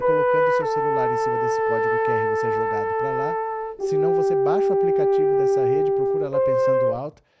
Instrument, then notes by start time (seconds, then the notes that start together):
horn
0.00 B4
0.61 A4
3.79 G4
6.31 C5